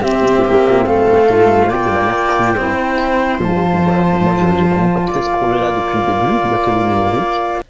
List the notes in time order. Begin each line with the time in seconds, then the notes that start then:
0.00 C4 G4 E5
0.44 A#3
0.86 A3 A4 F5
1.27 F4
1.69 A#3 D5 G5
2.54 C4 E4 C5
3.38 F3 F4 A5
5.07 A#3 D5 F5